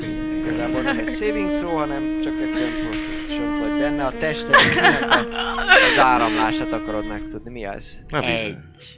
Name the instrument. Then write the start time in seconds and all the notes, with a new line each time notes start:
viola
0.00 D#4
1.24 D4
1.66 D#4
3.28 D4
4.12 A#3
5.74 D#4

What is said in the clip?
Igazából nem egy saving throw, hanem csak egyszerűen proficient vagy benne. A tested kinek a, az áramlását akarod megtudni. Mi az? Na, bizony.